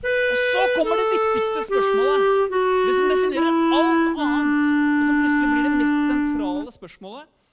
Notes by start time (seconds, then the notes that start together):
0.03 B4
0.83 A4
1.69 G4
2.49 F#4
3.32 E4
4.15 D4